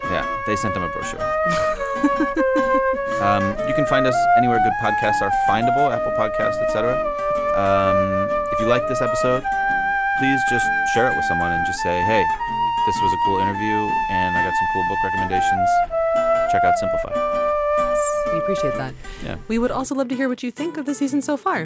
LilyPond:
\new Staff \with { instrumentName = "flute" } { \time 4/4 \tempo 4 = 102 cis''2 dis''4 cis''4 | c''4 cis''4 dis''4 f''8 fis''8 | gis''4 g''8 f''8 dis''2 | d''2. dis''4 |
g''1 | a''4 ais''2 a''4~ | a''2 g''8 f''8 e''4 | f''8 e''8 d''2. | }